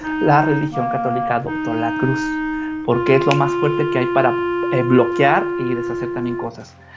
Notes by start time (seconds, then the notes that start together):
0.00 D#4
0.70 A#3
1.43 D#4
2.88 F4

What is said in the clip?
la religión católica adoptó la cruz, porque es lo más fuerte que hay para eh, bloquear y deshacer también cosas.